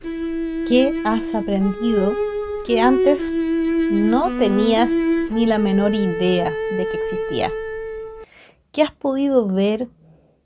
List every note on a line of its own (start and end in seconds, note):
0.03 1.60 E4
1.60 2.66 G#4
2.67 3.18 F#4
3.18 4.23 E4
4.23 4.76 B3
4.76 5.29 E4
5.32 8.24 A4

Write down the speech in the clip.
¿Qué has aprendido que antes no tenías ni la menor idea de que existía? ¿Qué has podido ver